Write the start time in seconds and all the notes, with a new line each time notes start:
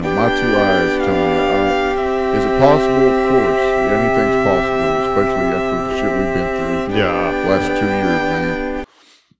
0.00 B3 D4 G4 G5
0.99 F5
1.95 C4 E5
3.92 C3
5.92 C4
6.87 B3 D4 G5